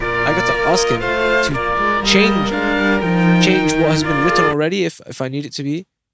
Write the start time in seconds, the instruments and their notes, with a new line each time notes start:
0.00 cello A#2 F4, violin A#4, oboe D5
0.51 cello A#3
0.74 oboe D#5
1.00 cello A3, violin C5, oboe F5
1.51 cello A#3, violin A#4, oboe D5
1.77 cello G#3
2.00 cello G3 A#3, oboe D#5
2.50 cello G#3 D4, oboe F5
2.77 cello G3
3.00 cello F3 D#4, oboe G5
3.53 cello D#3
4.01 cello A#3 F4, oboe D5
4.28 violin G#4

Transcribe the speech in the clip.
I get to ask him to change, change what has been written already, if if I need it to be,